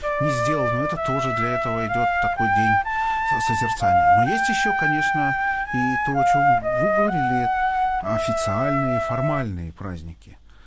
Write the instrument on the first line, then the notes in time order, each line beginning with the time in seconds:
flute
0.02 D5
0.96 E5
1.88 F5
2.36 G5
2.83 A5
3.79 F5
4.24 G5
5.65 G#5
6.13 F5
6.61 D#5
7.07 F#5
8.02 E5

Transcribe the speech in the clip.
не сделал, но это тоже для этого идет такой день созерцания. Но есть еще, конечно, и то, о чем вы говорили, официальные, формальные праздники.